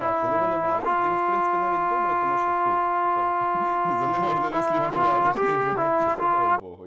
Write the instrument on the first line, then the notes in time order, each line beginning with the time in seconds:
trombone
0.00 E4
0.84 F4
4.52 E4
4.94 F4
5.36 G4
5.76 E4
6.18 F4